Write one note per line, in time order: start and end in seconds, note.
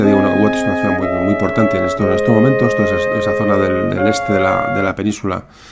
0.00 0.99 C4
0.00 4.91 G#4
0.00 1.49 D#5
0.00 1.00 G#5
0.99 1.98 C#4
0.99 1.99 E5
1.49 1.99 C#5
1.99 3.93 G#3
1.99 3.96 C5
1.99 3.95 D#5
3.93 4.91 C#4
3.93 4.91 C#5
3.93 4.91 F5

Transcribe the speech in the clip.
Ya digo, Huete es una ciudad muy, importante en estos, en estos momentos, toda esa, zona del, este de la, de la península.